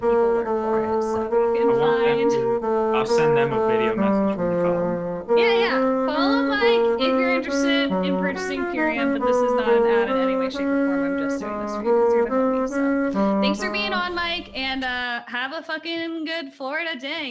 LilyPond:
\new Staff \with { instrumentName = "bassoon" } { \time 4/4 \tempo 4 = 137 ais4 a2 ais4~ | ais2 a4 ais4 | a4 g4 f2 | ais4 c'4 cis'4 ais4 |
c'4 cis'4 fis4 fis'8 f'8 | dis'8 cis'8 b4 ais4 c'4 | cis'2 gis4 ais4 | c'4 cis'4 g4 gis4 | }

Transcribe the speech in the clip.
people work for it. So you can find. To, I'll send them a video message when they follow me. Yeah, yeah. Follow Mike if you're interested in purchasing Purium, but this is not an ad in any way, shape, or form. I'm just doing this for you because you're the homie. So thanks for being on, Mike, and uh, have a fucking good Florida day.